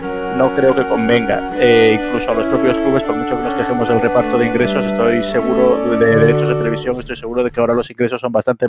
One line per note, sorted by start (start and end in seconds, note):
0.00 1.52 F#3
0.00 1.52 C#4
0.00 1.51 A#4
0.00 2.28 F#5
1.51 2.28 B3
1.51 2.28 D4
1.51 2.46 B4
2.28 3.01 C#4
2.28 3.04 E4
2.28 3.04 E5
2.49 3.79 A4
3.01 3.39 D4
3.01 5.33 D4
3.01 4.56 F#5
3.41 3.79 C#4
3.79 4.20 B3
3.79 5.31 B4
4.20 4.56 A3
4.56 5.31 G3
4.56 5.69 E5
5.31 6.07 A3
5.31 6.10 C#4
5.31 6.85 A4
5.69 6.83 D5
6.09 6.85 D3
6.09 6.87 F#4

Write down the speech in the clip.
no creo que convenga. Eh, incluso a los propios clubes, por mucho que nos quejemos del reparto de ingresos, estoy seguro de derechos de televisión, estoy seguro de que ahora los ingresos son bastante